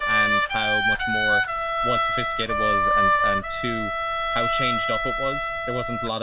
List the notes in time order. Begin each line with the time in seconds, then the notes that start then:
0.00 D5
0.49 G5
0.98 F#5
1.47 E5
2.48 D5
3.42 E5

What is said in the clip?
and how much more one sophisticated it was and and two how changed up it was. There wasn't a lot